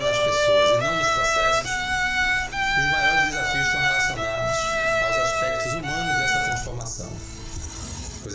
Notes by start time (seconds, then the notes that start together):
0.00 D5
0.80 E5
1.64 F#5
2.51 G5
3.32 F#5
4.17 E5
5.82 F#5